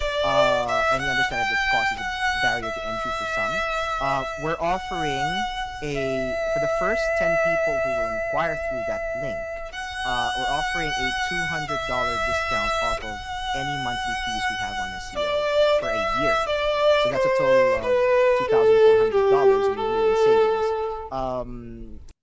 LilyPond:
\new Staff \with { instrumentName = "violin" } { \time 4/4 \tempo 4 = 91 d''4 e''8 fis''8 g''4 fis''4 | e''2. fis''4~ | fis''4 e''2.~ | e''2~ e''8. fis''4~ fis''16~ |
fis''4.~ fis''16 e''2 fis''16~ | fis''2. d''4 | e''4 d''4 c''4 b'4 | a'4 g'4 a'2 | }